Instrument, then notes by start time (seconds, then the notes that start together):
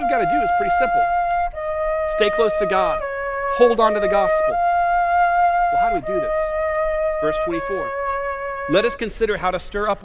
flute
0.00 F5
1.53 D#5
3.00 C#5
3.78 D#5
4.51 F5
6.02 D#5
7.50 C#5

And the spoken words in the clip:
we've got to do is pretty simple stay close to God, hold on to the gospel. Well, how do we do this? Verse 24 Let us consider how to stir up